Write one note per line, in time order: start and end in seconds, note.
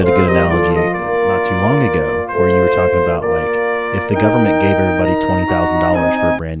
0.00 0.23 A3
0.00 0.49 C4
0.00 0.25 C5
0.00 0.27 F5
0.26 0.49 G3
0.26 0.49 A#4
0.26 0.49 D#5
0.49 0.95 F3
0.49 4.11 F4
0.49 0.92 A4
0.49 0.72 D5
0.75 0.93 D#5
0.92 2.32 A#3
0.92 2.28 A#4
0.92 2.28 D5
2.28 3.21 A3
2.28 3.18 C5
2.28 3.20 C5
3.20 4.12 A#3
3.20 5.47 A#4
3.20 4.12 D5
4.11 5.47 D#4
4.11 5.94 D#4
4.11 5.04 G5
5.04 5.94 A#5
5.47 5.93 F#4
5.47 6.39 D#5
5.94 6.39 C4
5.94 6.39 D#4
5.94 6.39 G#5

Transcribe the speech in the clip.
it a good analogy uh, not too long ago where you were talking about like if the government gave everybody $20,000 for a brand